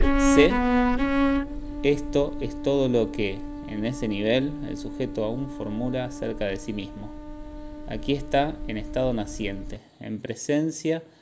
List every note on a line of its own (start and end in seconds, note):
0.02 0.49 C#4
0.49 0.98 B3
0.98 1.43 C#4
1.43 9.72 D4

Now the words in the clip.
se, esto es todo lo que, en ese nivel, el sujeto aún formula acerca de sí mismo. Aquí está en estado naciente, en presencia